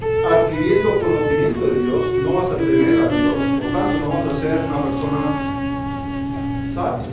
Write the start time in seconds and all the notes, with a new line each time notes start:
0.01 A4
0.52 B4
1.01 A4
1.55 F#4
2.58 E4
3.09 D4
3.34 C#4
3.61 D4
4.09 C#4